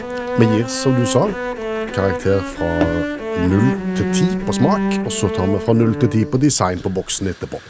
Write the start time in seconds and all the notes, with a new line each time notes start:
0.00 B3
0.61 C4
1.31 B3
1.56 A3
1.90 B3
2.23 C#4
2.56 D4
3.18 A3
3.49 G3
3.76 F#3
4.42 G3
5.04 A3
5.69 D3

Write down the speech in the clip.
Vi gir, som du sa, karakter fra 0 til 10 på smak, og så tar vi fra 0 til 10 på design på boksen etterpå.